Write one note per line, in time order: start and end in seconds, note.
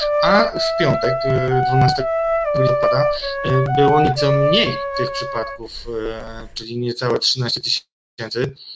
0.00 0.49 D5
0.52 1.48 E5
1.48 1.97 F#5
1.97 2.45 E5
2.45 3.18 D5
3.21 3.66 C#5
3.66 4.15 F#5
4.16 4.64 D5
4.64 5.61 C#5